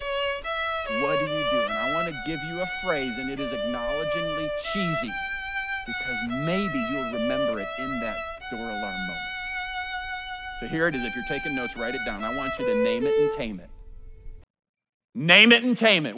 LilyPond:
\new Staff \with { instrumentName = "violin" } { \time 4/4 \tempo 4 = 143 cis''4 e''4 cis''4 d''4 | e''4 fis''2. | d''2. e''4 | g''2 fis''4 e''4~ |
e''4 d''4 e''2 | fis''1~ | fis''2 g''2 | fis''4 e''4 b'4 a'4 | }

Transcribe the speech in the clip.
What do you do? And I want to give you a phrase, and it is acknowledgingly cheesy because maybe you'll remember it in that door alarm moment. So here it is. If you're taking notes, write it down. I want you to name it and tame it. Name it and tame it.